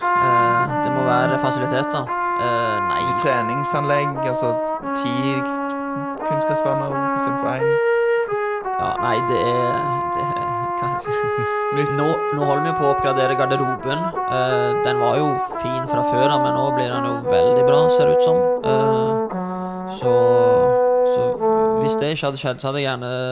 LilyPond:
\new Staff \with { instrumentName = "trombone" } { \time 4/4 \tempo 4 = 87 f'4 d'2 f'4~ | f'2 dis'4 cis'4~ | cis'4 dis'4 cis'4 ais'4 | gis'8 fis'8 f'2. |
gis'2 fis'2 | e'8 fis'8 gis'4 fis'8 e'8 d'4~ | d'8 cis'8 b2 a4 | fis4 b2 a4 | }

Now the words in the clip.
Eh, det må være fasiliteter. Eh, nei. I treningsanlegg, altså ti kunnskapsbaner istedenfor én. Ja, nei, det er, det er si Nytt. Nå, nå holder vi på å oppgradere garderoben. Uh, den var jo fin fra før av, men nå blir den jo veldig bra, ser det ut som. Uh, så, så hvis det ikke hadde skjedd, så hadde jeg gjerne